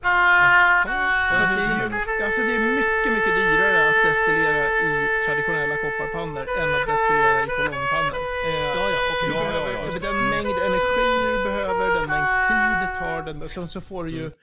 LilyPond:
\new Staff \with { instrumentName = "oboe" } { \time 4/4 \tempo 4 = 144 f'2 fis'2~ | fis'8 gis'8 a'2.~ | a'1~ | a'2.~ a'8 b'8~ |
b'8 a'4. b'8 cis''4 b'8~ | b'1 | cis''4 b'2. | ais'4 fis'2. | }